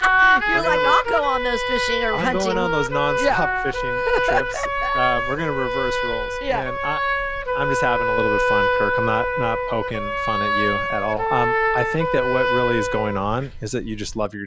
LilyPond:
\new Staff \with { instrumentName = "oboe" } { \time 4/4 \tempo 4 = 145 fis'4 gis'8 b'4 ais'8 b'4~ | b'2 ais'4 b'4 | fis'4 b'2 cis''4~ | cis''4 b'2. |
cis''2 b'2~ | b'1 | cis''2. a'4~ | a'4 b'2. | }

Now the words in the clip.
You're like, re- I'll go on those fishing or I'm hunting. going on those nonstop yeah. fishing trips. Uh, we're going to reverse roles. Yeah. And I, I'm just having a little bit of fun, Kirk. I'm not not poking fun at you at all. Um, I think that what really is going on is that you just love your